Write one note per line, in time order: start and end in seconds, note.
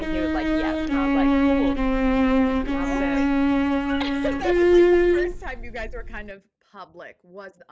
0.00 0.88 D#4
0.88 1.76 C#4
1.76 2.64 C4
2.66 4.42 C#4
4.43 5.31 F4